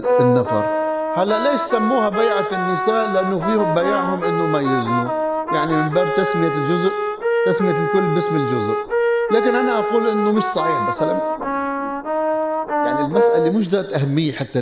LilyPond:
\new Staff \with { instrumentName = "trombone" } { \time 4/4 \tempo 4 = 142 b4 dis'2 e'4 | fis'4 gis'4 fis'2 | e'8 dis'8 cis'4 gis'4 fis'8 f'8 | dis'4 f'8 fis'8 gis'2~ |
gis'4 ais'4 gis'2~ | gis'4 ais'4 gis'2~ | gis'8 fis'8 f'4 dis'4 cis'4~ | cis'8 dis'4. d'4 ais4 | }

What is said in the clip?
النفر. هلا ليش سموها بيعة النساء؟ لأنه فيهم بيعهم أنه ما يزنوا. يعني من باب تسمية الجزء تسمية الكل باسم الجزء. لكن أنا أقول أنه مش صحيح. بس هلا يعني المسألة مش ذات أهمية حتى